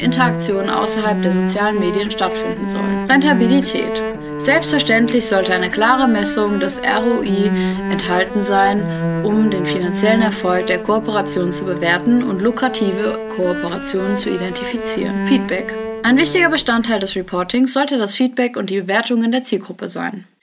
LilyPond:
\new Staff \with { instrumentName = "cello" } { \time 4/4 \tempo 4 = 116 e4 a4 fis4 gis4 | a4 g4 fis4 a4 | d2 a4 d'4~ | d'8 cis'8 b4 fis4 g8 a8 |
b4 e4 d4 g4 | a4 d2. | a2 d'8 cis'8 b8 ais8 | b8 a8 g4 a4 d4 | }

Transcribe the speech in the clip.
Interaktion außerhalb der sozialen Medien stattfinden soll. Rentabilität. Selbstverständlich sollte eine klare Messung des ROI enthalten sein, um den finanziellen Erfolg der Kooperation zu bewerten und lukrative Kooperationen zu identifizieren. Feedback. Ein wichtiger Bestandteil des Reportings sollte das Feedback und die Bewertungen der Zielgruppe sein.